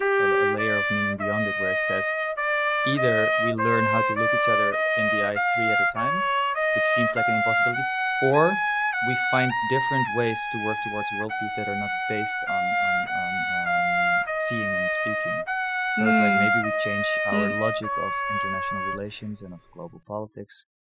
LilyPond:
\new Staff \with { instrumentName = "trumpet" } { \time 4/4 \tempo 4 = 101 g'4 d''4 dis''2 | d''4 dis''4 c''4 d''4 | dis''4 f''4 cis''4 dis''4 | f''4 fis''4 gis''4 fis''4 |
ais''4 gis''2 fis''4~ | fis''4 f''4 fis''4 f''4 | dis''2 fis''4 f''4 | dis''2 cis''2 | }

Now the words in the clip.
a a layer of meaning beyond it where it says either we learn how to look each other in the eyes three at a time, which seems like an impossibility, or we find different ways to work towards world peace that are not based on on, on um, seeing and speaking. So it's like Mm. maybe we change our Mm. logic of international relations and of global politics,